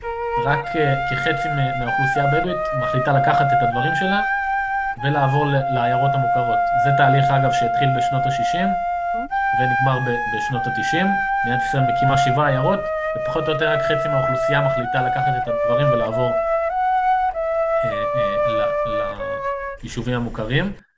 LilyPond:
\new Staff \with { instrumentName = "flute" } { \time 4/4 \tempo 4 = 97 ais'4 f''2 g''8 f''8 | dis''4 f''4 g''2 | gis''4 f''2.~ | f''2. g''4 |
gis''4 g''2 f''4 | dis''2 e''2 | fis''4 d''4 e''4 fis''4 | e''4 d''2 cis''4 | }